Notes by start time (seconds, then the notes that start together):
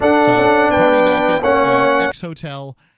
0.00 D4 A4 F#5
0.36 C#4
0.69 B3 B4 G5
1.41 A#3 C#4 C#5 F#5